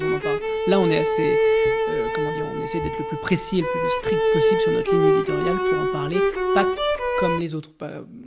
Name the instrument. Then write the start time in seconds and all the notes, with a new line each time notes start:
violin
0.00 F#4
0.21 G#4
0.40 A4
3.60 B4
4.03 A4
4.85 G4
5.27 F#4
6.12 G4
6.35 F#4
6.76 D5
6.98 B4